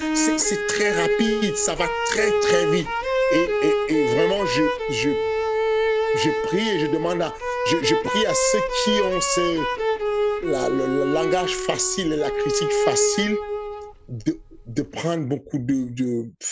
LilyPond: \new Staff \with { instrumentName = "violin" } { \time 4/4 \tempo 4 = 138 dis'4 gis'2. | ais'4 gis'4. ais'8 c''4 | gis'4 a'4 b'4 a'4~ | a'1~ |
a'4 b'4 a'8 b'8 c''4 | b'4 cis''4 b'8 a'8 gis'4 | fis'1 | gis'1 | }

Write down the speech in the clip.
C'est très rapide, ça va très très vite. Et, vraiment, je, je, je prie et je demande à, je, prie à ceux qui ont ce, le, langage facile et la critique facile de, de prendre beaucoup de, de,